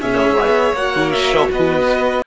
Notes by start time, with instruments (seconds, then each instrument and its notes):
0.00 cello C#4, viola G#4, violin C#5 E5
0.39 cello B3
0.73 cello A#3, viola F#4, violin F#5
1.10 violin E5
1.51 cello B3, violin B4 D#5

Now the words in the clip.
You know, like who's show who's